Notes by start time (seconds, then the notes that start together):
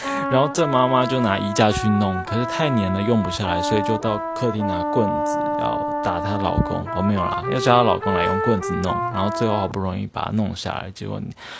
0.02 C#4
0.57 E4
1.69 F#4
2.26 E4
3.45 D4
4.01 E4
4.58 D4
6.85 E4
7.15 F4
7.42 G4
8.01 A4
8.60 G4
8.86 F4
9.12 E4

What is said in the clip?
然后这妈妈就拿衣架去弄，可是太黏了，用不下来，所以就到客厅拿棍子要打她老公。哦，没有啦，要叫她老公来用棍子弄。然后最后好不容易把它弄下来，结果